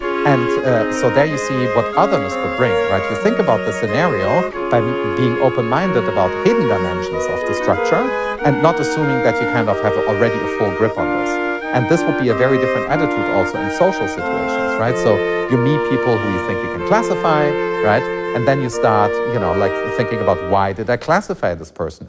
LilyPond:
<<
  \new Staff \with { instrumentName = "trumpet" } { \time 4/4 \tempo 4 = 93 cis''4 dis''2 f''4~ | f''4 dis''2 cis''4~ | cis''2. dis''4 | f''8 gis''8 fis''4 f''4 dis''4~ |
dis''4 f''4 g''4 dis''4 | f''4 g''4 f''4 dis''4 | d''2 c''2~ | c''4 d''4 dis''2 | }
  \new Staff \with { instrumentName = "violin" } { \time 4/4 gis'4. ais'8 c''4 cis''4~ | cis''2 c''4 gis'4~ | gis'4 ais'2~ ais'8 gis'16 fis'16 | b'4 ais'2.~ |
ais'2. c''4 | ais'2 c''4 a'4 | ais'2 a'2~ | a'4 ais'2. | }
  \new Staff \with { instrumentName = "clarinet" } { \time 4/4 f'4 dis'4 gis'2 | ais'2 gis'8 fis'8 f'4~ | f'4 fis'2~ fis'8 f'16 dis'16 | gis'4 d'8 dis'4 d'8 g'4~ |
g'4 f'4 dis'8 f'8 g'4 | f'4 dis'4 c'4 f'4~ | f'1~ | f'2 g'2 | }
  \new Staff \with { instrumentName = "bassoon" } { \time 4/4 cis'4 c'4 gis4 cis'8 c'8 | ais8 gis8 fis4 gis4 cis4~ | cis4 fis8 gis8 ais8 fis8 b4 | ais8 gis8 ais2 dis4 |
dis'4 d'4 dis'8 d'8 c'4 | d'4 dis'4 a4 f4 | ais4 ais,4 f2~ | f4 ais4 dis2 | }
>>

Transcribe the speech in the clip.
And uh, so there you see what otherness could bring, right? You think about the scenario by being open minded about hidden dimensions of the structure and not assuming that you kind of have already a full grip on this. And this would be a very different attitude also in social situations, right? So you meet people who you think you can classify, right? And then you start, you know, like thinking about why did I classify this person